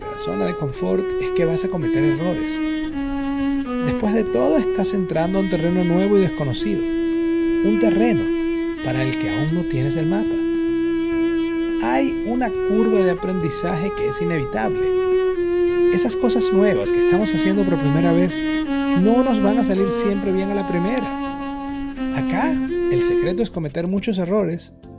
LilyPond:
\new Staff \with { instrumentName = "viola" } { \time 4/4 \tempo 4 = 82 gis'4 fis'4. e'8 dis'4 | cis'4 b8 fis'4. dis'4~ | dis'4 e'2. | dis'4 e'2.~ |
e'4 fis'4 gis'2 | fis'4 f'4 fis'4 f'8 dis'8 | cis'4 dis'8 cis'8 c'4 ais8 cis'8~ | cis'2 c'4 f'4 | }